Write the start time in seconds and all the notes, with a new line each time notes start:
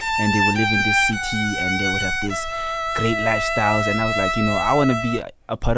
0.00 A5
0.55 G5
1.12 F#5
2.29 E5